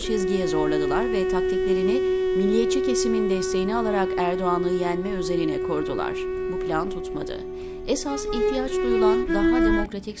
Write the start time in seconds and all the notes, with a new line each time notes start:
0.03 F#4
8.06 G#4
8.68 F#4
9.27 E4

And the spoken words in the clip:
çizgiye zorladılar ve taktiklerini milliyetçi kesimin desteğini alarak Erdoğan'ı yenme üzerine kurdular. Bu plan tutmadı. Esas ihtiyaç duyulan daha demokratik